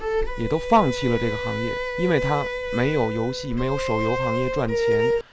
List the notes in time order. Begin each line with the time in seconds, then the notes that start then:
0.00 A4
0.26 B4
3.57 C5
4.68 A#4